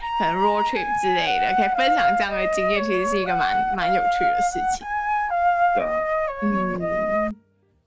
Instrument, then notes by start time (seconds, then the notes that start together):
flute
0.00 A#5
0.75 G#5
1.25 F#5
1.75 F5
2.28 D#5
2.76 C#5
3.25 F#5
3.79 F5
4.51 F#5
4.81 G#5
5.30 F5
5.79 D#5
6.27 C#5
6.79 D#5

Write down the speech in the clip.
可能 road trip 之类的，可以分享这样的经验，其实是一个蛮蛮有趣的事情。对啊，嗯。